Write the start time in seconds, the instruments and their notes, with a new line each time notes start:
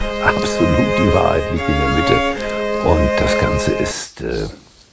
0.00 cello G#3, viola G#4, violin C5 D#5
1.56 cello C#4, violin C#5 F5
2.35 cello G#3, violin C5 D#5